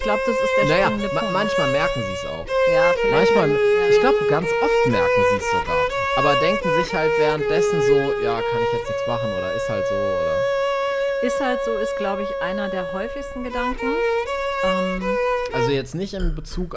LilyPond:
\new Staff \with { instrumentName = "violin" } { \time 4/4 \tempo 4 = 122 c''2 cis''2~ | cis''4 c''4 ais'4 gis'4~ | gis'4 ais'4 b'4 ais'8 b'8 | cis''4. b'8 ais'4 gis'4~ |
gis'4 ais'4 cis''2~ | cis''1~ | cis''2.~ cis''8 b'8 | ais'4 cis''4. b'4 ais'8 | }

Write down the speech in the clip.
glaube, das ist der Naja, springende ma Punkt. manchmal merken sie es auch. ja, vielleicht. Manchmal, merken- ja. ich glaube, ganz oft merken sie es sogar. Aber denken sich halt währenddessen so, ja, kann ich jetzt nichts machen oder ist halt so oder. Ist halt so, ist, glaube ich, einer der häufigsten Gedanken. Ähm, Also jetzt nicht in Bezug